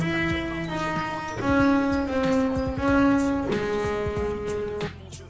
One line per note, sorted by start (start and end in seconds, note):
0.00 0.68 E4
0.68 1.38 D#4
1.40 2.07 C#4
2.07 2.77 C4
2.77 3.47 C#4
3.49 4.87 G#3